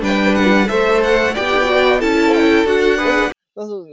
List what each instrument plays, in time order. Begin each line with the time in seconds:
0.00 cello G3, viola D4, violin B4 G5
0.35 violin F#5
0.67 cello A3, viola A4, violin C5 E5
1.03 violin F#5
1.34 cello B3, viola G4, violin D5 G5
1.66 viola F#4
1.98 cello C#4, viola E4, violin A4 A5
2.33 violin G5
2.64 cello D4, viola F#4, violin F#5
2.97 viola G#4, violin B4